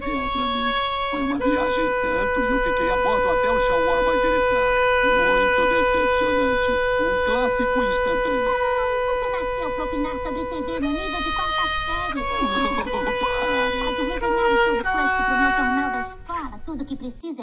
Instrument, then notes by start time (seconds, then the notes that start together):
oboe
0.00 C#5
1.39 B4
10.81 D#5
12.15 C#5
12.85 B4
14.20 A#4
14.83 F#4